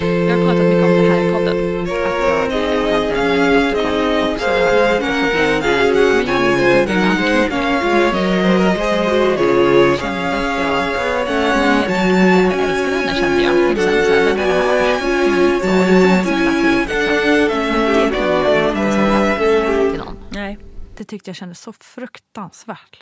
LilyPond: <<
  \new Staff \with { instrumentName = "violin" } { \time 4/4 \tempo 4 = 96 c''2. cis''4 | dis''4 f''4 dis''4 f''4 | fis''4 f''8 fis''8 gis''4 fis''4 | f''4 dis''2 cis''4 |
f''2 fis''4 a''4 | gis''2 fis''4 gis''4~ | gis''4 a''4 gis''4 fis''4 | e''4 d''4 e''2 | }
  \new Staff \with { instrumentName = "violin" } { \time 4/4 a'2. ais'4 | gis'2. c''4 | ais'4 gis'4 cis''8 c''8 ais'8 c''8 | cis''4. c''16 ais'16 c''4 gis'4 |
cis''1~ | cis''4. b'8 a'4 d''4 | cis''2. a'4~ | a'8 g'8 fis'4 b'4 a'8 g'8 | }
  \new Staff \with { instrumentName = "viola" } { \time 4/4 f'1 | dis'4 cis'4 dis'4 gis'4 | cis'8 dis'8 f'16 fis'8. f'4 dis'4 | cis'8 f'8 ais'4 gis'8 fis'8 f'4 |
gis'2 cis'4 fis'4~ | fis'4 f'4 fis'2 | f'4 fis'4 e'4 d'4 | cis'4 d'2 cis'4 | }
  \new Staff \with { instrumentName = "cello" } { \time 4/4 f2. ais8 c'8~ | c'4 cis'4 c'4 ais8 gis8 | ais8 c'8 cis'4 cis4 fis8 gis8 | ais8 gis8 fis4 gis4 cis4 |
cis'4. b8 a8 gis8 fis4 | cis'2 d'8 cis'8 b4 | cis'4 fis4 cis'4 d'4 | a4 b8 a8 g4 a4 | }
>>